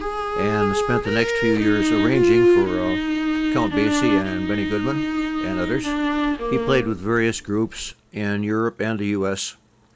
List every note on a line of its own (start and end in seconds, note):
0.00 1.05 G#4
1.05 1.58 A#4
1.59 2.12 D#4
2.12 2.65 F4
2.66 3.71 D#4
3.71 4.24 D4
4.24 5.83 D#4
5.83 6.36 D4
6.39 6.92 A#3